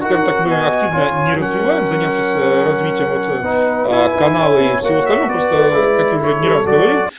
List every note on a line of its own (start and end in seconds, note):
0.00 0.22 D#4
0.00 0.91 F#4
0.00 0.48 A#4
0.00 0.49 F#5
0.22 0.44 C#4
0.44 0.90 B3
0.44 0.92 D#5
0.44 1.40 G#5
0.91 1.35 C#4
0.91 1.37 F4
0.91 1.38 C#5
1.35 3.41 F#3
1.35 3.43 C#4
1.35 3.44 A#4
1.35 3.91 F#5
3.41 3.87 B3
3.41 3.89 D#4
3.41 4.35 B4
3.90 4.13 E4
3.90 4.83 E4
3.90 4.82 G#5
4.15 4.38 D#4
4.36 4.58 C#4
4.36 5.28 C#5
4.58 4.81 B3
4.82 5.27 A#3
4.82 5.72 F#4
4.82 5.06 F#5
5.06 5.29 E5
5.27 5.50 B3
5.27 6.16 B4
5.27 6.21 D5
5.52 5.73 A3
5.72 6.19 G#3
5.72 6.64 E4
6.16 6.41 A3
6.16 7.08 A4
6.16 6.66 C#5
6.41 6.64 G3
6.65 7.09 F#3
6.65 7.09 F#4
6.65 7.09 D5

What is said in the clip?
скажем так, мы активно не развиваем, занявшись э, развитием вот канала и всего остального. Просто, как я уже не раз говорил,